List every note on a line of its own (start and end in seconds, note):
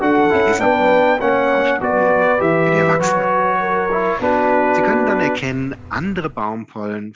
0.00 0.30 D4
0.00 0.29 F#4
0.00 0.60 A4
0.00 0.59 F#5
0.29 0.62 C#4
0.29 0.58 E4
0.58 1.20 B3
0.58 1.19 D4
0.58 1.19 B4
0.58 1.19 G5
1.19 1.80 A#3
1.19 1.80 C#4
1.19 1.79 C#5
1.19 1.80 F#5
1.80 2.40 B3
1.80 2.38 F#4
1.80 3.60 B4
1.80 2.41 D5
2.38 2.98 E3
2.38 2.98 G4
2.38 3.01 E5
2.98 4.19 F#3
2.98 3.89 F#4
2.98 4.21 C#5
3.60 4.20 A#4
3.91 4.20 E4
4.20 5.40 B3
4.20 5.40 D4
4.20 5.41 F#4
4.20 5.42 B4